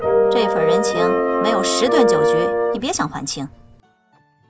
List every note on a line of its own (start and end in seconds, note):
0.00 0.93 G3
0.00 0.94 A#3
0.00 0.92 A#4
0.00 1.85 D#5
0.92 1.85 A3
0.92 1.88 C4
0.92 2.77 F4
1.85 2.77 A#3
1.85 2.80 A#3
1.85 2.78 D5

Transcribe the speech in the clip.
这份人情没有十顿酒局，你别想还清。